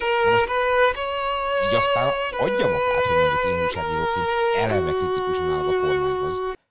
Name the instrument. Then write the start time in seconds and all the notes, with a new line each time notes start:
violin
0.00 A#4
0.47 B4
0.95 C#5
2.32 B4
3.75 A#4
4.70 F#4